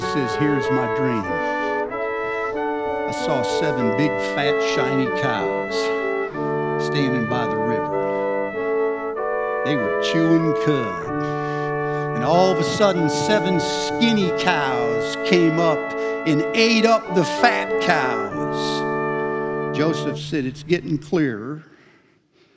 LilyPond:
<<
  \new Staff \with { instrumentName = "trumpet" } { \time 4/4 \tempo 4 = 95 cis''2 d''4 e''4 | fis''2 e''2 | d''8 e''4. d''2~ | d''8 e''2 d''4.~ |
d''8 cis''4 d''2 e''8~ | e''8 fis''2 e''4.~ | e''2. fis''16 d''16 e''8~ | e''4 d''2. | }
  \new Staff \with { instrumentName = "horn" } { \time 4/4 a'2~ a'8 gis'8 a'4~ | a'4 b'2 a'4~ | a'8 b'8 a'8 g'8 fis'4. a'8~ | a'8 b'4 a'4 b'4.~ |
b'8 a'2.~ a'8~ | a'1~ | a'2.~ a'8 b'8 | a'8 g'8 fis'2. | }
  \new Staff \with { instrumentName = "trombone" } { \time 4/4 fis'4 e'4 d'4 e'4 | d'2. cis'4 | d'4 cis'4 a4. d'8~ | d'4. cis'4 fis'4 e'8~ |
e'4. fis'2 cis'8~ | cis'8 d'2 cis'4.~ | cis'2. d'4 | cis'4 a2. | }
  \new Staff \with { instrumentName = "tuba" } { \time 4/4 fis8 gis8 a4 b4 cis'4 | d'8 cis'8 b8 a8 g4 a8 g8 | fis8 g8 a4 d4. fis8~ | fis8 g4 a2 gis8~ |
gis8 a4 d2 a8~ | a8 d8 e8 fis8 d8 a4.~ | a2. fis8 g8 | a4 d2. | }
>>